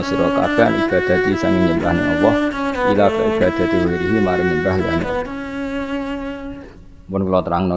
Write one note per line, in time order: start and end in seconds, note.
0.00 0.44 C#4
0.44 0.66 D4
0.66 0.89 E4
0.89 1.32 F#4
1.32 1.78 E4
1.83 2.52 D4
2.52 2.75 C#4
2.75 2.95 B3
2.95 3.41 A3
3.44 3.87 E4
3.87 4.79 F#4
4.79 5.02 E4
5.02 5.25 B3
5.25 6.63 C#4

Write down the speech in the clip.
sira kabeh ibadati sange nyembah ning Allah ila ibadati wirihi maring nyembah liyane Allah. Mun kula terangno